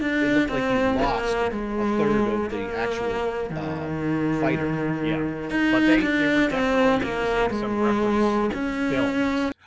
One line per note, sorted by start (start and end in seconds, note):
0.00 0.48 D4
0.48 0.98 C4
1.05 1.51 A#3
1.51 2.50 G#3
2.50 3.50 A#3
3.50 5.50 D#3
5.50 6.00 D#4
6.01 6.50 D4
6.50 7.00 C4
7.03 7.50 A#3
7.50 8.50 G#3
8.53 9.52 C#4